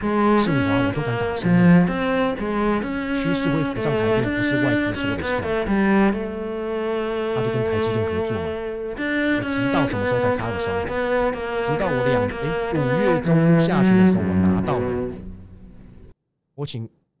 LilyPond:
\new Staff \with { instrumentName = "cello" } { \time 4/4 \tempo 4 = 127 gis4 cis'4 ais4 f4 | c'4 gis4 cis'2 | a4 d'4. cis'8 b8 a8 | g4 a2.~ |
a2. d'4 | cis'4 b4 ais4 b4 | ais4 b4 ais4 b4 | e4 fis4 fis,4 b,4 | }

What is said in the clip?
信华我都敢打枪了。趋势会浮上台面，不是外资说了算嘛？他就跟台积电合作嘛。我直到什么时候才 cover 双红？直到我两哎五月中下旬的时候，我拿到了。我请